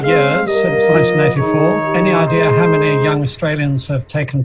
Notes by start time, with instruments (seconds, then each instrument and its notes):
0.00 tuba G#3, trombone C4, horn G#4, trumpet F5
0.44 tuba G3, trombone A#3, horn A#4, trumpet D#5
0.92 tuba F3
1.35 tuba D#3, trombone D#4, horn G#4, trumpet C#5
1.84 horn G4
2.27 tuba G#3, horn G#4, trumpet C5